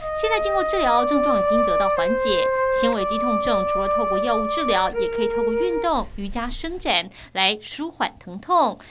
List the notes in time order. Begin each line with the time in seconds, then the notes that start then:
0.00 D#5
0.97 D5
1.96 C5
2.95 D5
4.93 A#4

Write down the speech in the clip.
现在经过治疗，症状已经得到缓解。纤维肌痛症除了透过药物治疗，也可以透过运动、瑜伽伸展来舒缓疼痛。